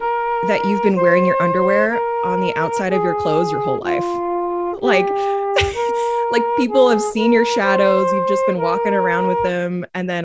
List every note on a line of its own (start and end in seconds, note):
0.00 0.94 A#4
0.94 1.88 C5
1.88 2.84 A#4
2.87 3.80 G#4
3.80 4.75 F4
4.78 5.73 G4
5.73 6.65 A#4
6.65 7.13 G#4
7.14 7.61 A#4
7.62 8.55 C5
8.55 9.50 A#4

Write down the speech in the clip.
that you've been wearing your underwear on the outside of your clothes your whole life. Like, like people have seen your shadows, you've just been walking around with them, and then